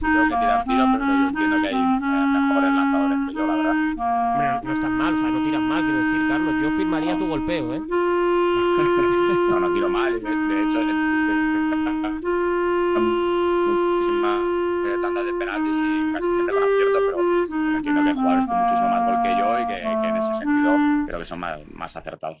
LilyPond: \new Staff \with { instrumentName = "clarinet" } { \time 4/4 \tempo 4 = 91 dis'8 ais8 c'8 cis'8 dis'8 c'8 cis'4~ | cis'4 dis'4 ais4 dis'4~ | dis'1 | f'2.~ f'8 dis'8~ |
dis'2~ dis'8 f'4.~ | f'2.~ f'8 dis'8~ | dis'8 f'8 g'4 f'8 dis'8 d'8 c'8 | ais2 a4 d'4 | }